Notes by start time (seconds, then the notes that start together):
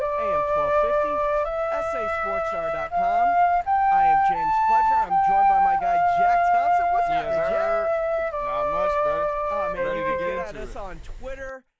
0.00 D5
1.44 E5
2.90 F5
3.65 G5
4.33 A5
5.09 G5
5.79 F5
7.23 E5
8.31 D5
9.75 C5